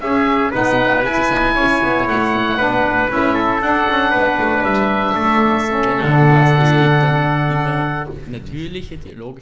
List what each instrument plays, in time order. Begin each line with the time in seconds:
0.00 double bass C#4, saxophone C#4, trumpet G#4, oboe E5
0.50 double bass B3, saxophone D#4, trumpet B4, oboe F#5
1.04 double bass E4, saxophone E4, oboe G#5
1.30 double bass D#4
1.54 double bass C#4, trumpet C#5
1.82 double bass B3
2.07 double bass A3, oboe F#5
2.57 double bass B3, saxophone D4, trumpet B4
3.09 double bass C#4, saxophone E4, oboe E5
3.34 trumpet A4
3.60 saxophone D4, double bass D4, oboe F#5
3.89 double bass C#4
4.10 double bass B3, trumpet B4
4.38 double bass A3
4.62 double bass G3, oboe E5
5.14 double bass A3, trumpet A4
5.67 saxophone C#4
6.02 double bass D3, saxophone D4, oboe F#5